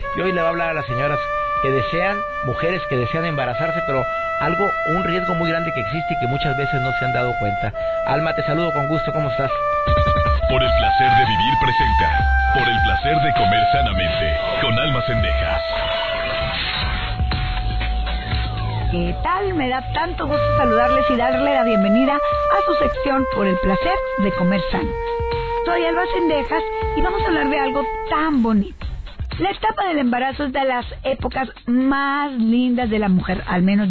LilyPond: \new Staff \with { instrumentName = "flute" } { \time 4/4 \tempo 4 = 68 cis''4 d''2. | e''2~ e''8. f''4~ f''16~ | f''8. e''2 d''4 e''16~ | e''16 g''8 a''4 g''4 f''4 e''16~ |
e''2~ e''8. fis''4~ fis''16~ | fis''2. d''4 | e''4 d''4 c''2 | ais'2 a'2 | }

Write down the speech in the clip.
Y hoy le va a hablar a las señoras que desean, mujeres que desean embarazarse, pero algo, un riesgo muy grande que existe y que muchas veces no se han dado cuenta. Alma, te saludo con gusto. ¿Cómo estás? Por el placer de vivir presenta. Por el placer de comer sanamente. Con almas cendejas. ¿Qué tal? Me da tanto gusto saludarles y darle la bienvenida a su sección Por el placer de comer sano. Soy Alba Cendejas y vamos a hablar de algo tan bonito. La etapa del embarazo es de las épocas más lindas de la mujer, al menos